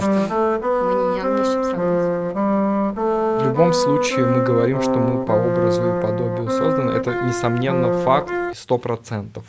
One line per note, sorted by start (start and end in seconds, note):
0.00 0.29 G3
0.29 0.58 A3
0.61 1.20 B3
1.21 1.76 C4
1.76 2.34 F3
2.34 2.93 G3
2.95 3.54 A3
3.54 4.09 B3
4.09 4.68 C4
4.71 5.25 C3
5.25 6.43 F3
6.45 7.04 C4
7.05 7.64 F4
7.66 8.25 F3
8.26 8.53 F4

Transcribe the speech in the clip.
что мы не, нам не с чем сравнивать в любом случае мы говорим, что мы по образу и подобию созданы. Это, несомненно, факт и сто процентов.